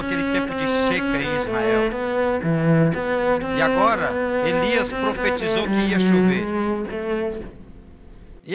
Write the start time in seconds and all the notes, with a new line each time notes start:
0.00 C#4
0.48 C4
0.96 C#4
1.23 B3
1.46 A3
1.91 B3
2.43 E3
2.94 B3
3.41 C4
3.91 B3
4.90 C4
5.15 B3
5.40 A3
5.66 G3
5.89 F#3
6.36 G#3
6.90 A3